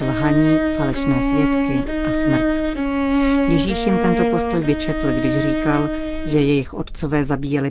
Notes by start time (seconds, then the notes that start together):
0.00 D#4
0.94 C#4
1.87 D#4
2.75 C#4
3.69 A#3
4.62 D#4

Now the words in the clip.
lhaní, falešné svědky a smrt. Ježíš jim tento postoj vyčetl, když říkal, že jejich otcové zabíjeli